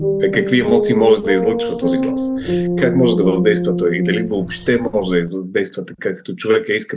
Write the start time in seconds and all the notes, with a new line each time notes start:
0.00 G3
0.61 G#3
1.23 A#3
1.81 C4
2.46 F3